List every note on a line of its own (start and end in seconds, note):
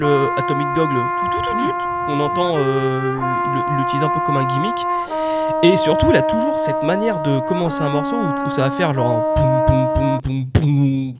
0.01 2.54 F4
2.54 3.17 G4
3.20 5.08 F4
5.08 7.64 D#4
7.67 8.94 C#4
8.94 10.20 D#4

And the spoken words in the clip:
le Atomic Dog, le tout tout tout Oui. tout, qu'on entend, euh, il l'utilise un peu comme un gimmick. Et surtout, il a toujours cette manière de commencer un morceau où, où ça va faire genre un poum poum poum poum poum.